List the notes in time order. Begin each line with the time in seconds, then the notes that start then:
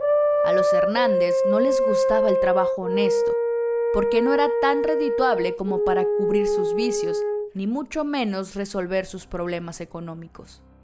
0.00 D5
0.94 C5
2.82 A#4
5.63 G#4